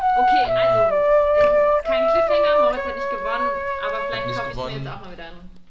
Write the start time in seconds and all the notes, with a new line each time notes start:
0.00 F#5
0.46 E5
0.90 D5
1.84 E5
2.28 D5
2.75 C#5